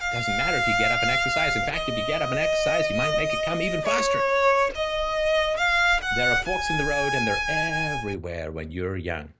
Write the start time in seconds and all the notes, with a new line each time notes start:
0.00 F5
1.73 D#5
3.85 C#5
4.75 D#5
5.57 F5
6.02 F#5
6.45 G#5